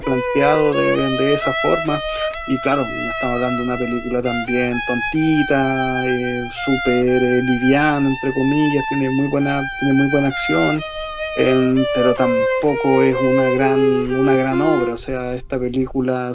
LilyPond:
\new Staff \with { instrumentName = "violin" } { \time 4/4 \tempo 4 = 128 b'4. cis''8 dis''4 e''4 | dis''4 e''2.~ | e''4 f''8 g''8 gis''4 g''4~ | g''2 f''4 g''4~ |
g''4 a''2. | g''2 f''4 dis''4~ | dis''4 d''4 c''4 ais'4 | c''4 gis'4 g'4 f'4 | }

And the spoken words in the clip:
planteado de, de, esa forma. Y claro, estamos hablando de una película también tontita, eh, súper eh, liviana, entre comillas, tiene muy buena, tiene muy buena acción. Pero tampoco es una gran, una gran obra. O sea, esta película,